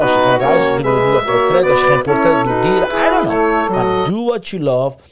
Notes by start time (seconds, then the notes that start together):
0.00 B3 D#4 F#4 B4
0.39 A#3 C#4 C#5
0.80 G#3 G#4 B4 E5
1.24 A#3 F#4 C#5
1.62 B3 B4 D5
2.04 C#4 E4 A4 C#5
2.45 D#4 F#4 B4
2.87 E4 G#4
3.27 A3 A4 C#5
3.68 F#3 F#4 D#5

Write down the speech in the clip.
Als je geen rouwstoeten wil, doe dan portret. Als je geen portret doe dieren. I don't know. Maar do what you love.